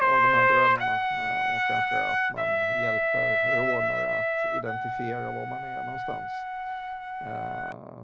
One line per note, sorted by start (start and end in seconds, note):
0.00 0.77 C5
0.79 2.33 F#5
2.36 4.64 E5
4.64 7.72 F#5